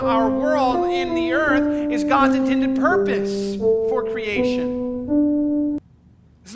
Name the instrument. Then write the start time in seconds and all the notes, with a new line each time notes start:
tuba
0.00 C4
0.72 F4
1.07 E4
1.46 D4
2.17 C4
2.89 G3
3.60 A3
4.35 B3
5.07 D4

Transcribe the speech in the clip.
our world, in the earth, is God's intended purpose for creation. It's